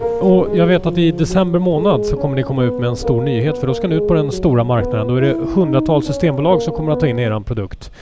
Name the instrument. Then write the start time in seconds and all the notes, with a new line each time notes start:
tuba
0.00 A#3
0.44 G#3
0.65 F#3
0.85 F3
1.28 F#3
1.75 G#3
2.15 C#4
2.56 B3
3.02 A#3
3.45 B3
3.67 A#3
3.89 G#3
4.30 F#3
4.76 B3
5.19 E4
5.59 D#4
6.05 C#4
6.48 A#3
6.89 B3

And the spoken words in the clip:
Och jag vet att i december månad så kommer ni komma ut med en stor nyhet för då ska ni ut på den stora marknaden. Då är det hundratals systembolag som kommer att ta in er produkt.